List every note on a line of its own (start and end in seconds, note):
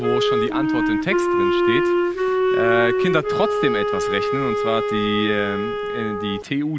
0.00 0.49 G#4
0.49 1.02 D#4
1.09 2.14 F4
2.14 3.21 F#4
3.21 6.42 G#4